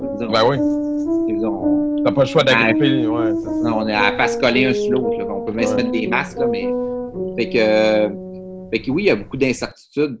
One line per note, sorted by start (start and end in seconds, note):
0.00 0.53 C#4
0.56 1.05 D4
1.05 1.58 E4
1.61 2.13 D4
2.13 2.65 C#4
2.65 3.16 D#4
3.16 3.43 E4
3.46 3.69 D#4
3.69 3.95 C#4
3.96 4.19 B3
4.19 4.46 A#3
4.53 5.01 G#3
5.01 5.54 A#3
5.58 6.04 B3
6.04 6.30 F#3
6.36 6.60 A#3
6.60 7.13 B3
7.14 8.72 F#3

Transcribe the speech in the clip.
là. Dire, Ben oui. on- on, T'as pas le choix d'agripper. Ouais, c'est ça. non, on est à face collée un sur l'autre. On peut bien se mettre des masques, là, mais. Fait que, fait que oui, il y a beaucoup d'incertitudes